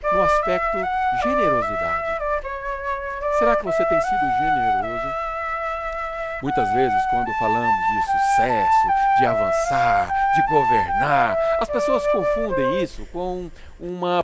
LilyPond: \new Staff \with { instrumentName = "flute" } { \time 4/4 \tempo 4 = 149 d''4 e''4 fis''4 d''4 | e''4. d''8 cis''2 | d''4 e''4 fis''2 | e''1 |
fis''2 a''2 | g''4 a''4 g''4 e''4 | f''4 g''4 a''4 g''8 f''8 | e''4 d''2 c''4 | }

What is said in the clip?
no aspecto generosidade? Será que você tem sido generoso? Muitas vezes, quando falamos de sucesso, de avançar, de governar, as pessoas confundem isso com uma